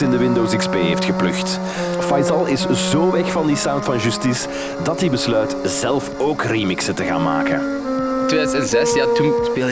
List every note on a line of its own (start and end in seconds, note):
0.00 1.74 F#3
1.74 2.58 F3
2.58 3.45 F#3
3.49 4.36 G#3
4.37 6.95 C#3
6.95 7.82 C#4
7.82 8.69 C4
8.70 9.57 A#3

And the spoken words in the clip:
in de Windows XP heeft geplucht. Faisal is zo weg van die sound van Justice dat hij besluit zelf ook remixen te gaan maken. 2006, ja, toen speelde